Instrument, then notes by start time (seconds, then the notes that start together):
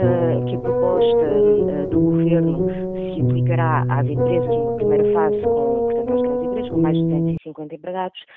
tuba
0.01 B2
0.64 B3
0.96 A#3
1.28 G#3
1.58 F#3
1.91 E3
2.57 F#3
3.19 B2
4.17 B3
4.46 A#3
4.78 G#3
5.42 A#3
6.06 B3
6.72 E3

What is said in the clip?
que a proposta do Governo se aplicará às empresas numa primeira fase, com, portanto, às grandes empresas com mais de 250 empregados